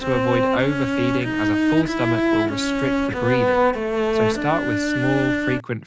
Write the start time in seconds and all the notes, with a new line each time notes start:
0.00 C4
0.60 C#4
1.23 D#4
1.86 E4
2.48 C#4
3.13 B3
3.74 A3
4.35 D4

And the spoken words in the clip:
to avoid overfeeding as a full stomach will restrict the breathing. So start with small, frequent